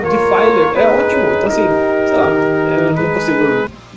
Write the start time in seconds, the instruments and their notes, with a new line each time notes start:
0.00 tuba A#3, trombone F4, horn A#4, trumpet C#5
0.73 tuba B3, trombone D#4, horn G#4, trumpet B4
1.11 tuba C#4
1.48 tuba D#4, horn G4, trumpet A#4
2.22 tuba D#3
2.95 tuba G#3, horn G#4, trumpet B4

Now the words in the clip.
Defiler é ótimo. Então, assim, sei lá, eu não consigo.